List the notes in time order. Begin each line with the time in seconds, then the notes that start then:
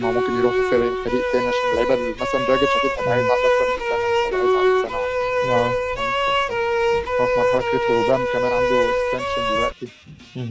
0.01 F#4
1.06 B4
2.18 C#5
2.96 B4
3.79 A#4
4.31 F#4
4.88 B4
5.96 C#5
6.49 A#4
7.05 B4
7.59 A#4
8.13 B4
9.17 C#5